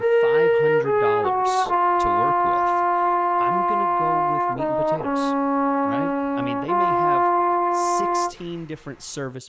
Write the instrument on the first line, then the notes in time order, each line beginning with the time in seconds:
trombone
0.00 A#4
0.84 G#4
1.24 F#4
1.68 F4
4.57 D#4
5.02 C#4
6.67 F4